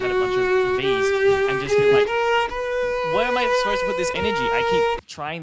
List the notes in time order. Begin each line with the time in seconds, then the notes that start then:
0.00 F#4
0.81 G4
1.67 G#4
2.06 A#4
2.49 B4
4.14 A#4